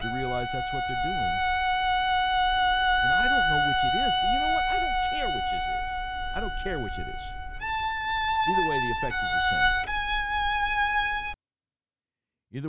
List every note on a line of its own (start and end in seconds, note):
0.00 7.59 F#5
7.59 9.10 A5
9.10 9.86 F#5
9.86 11.34 G#5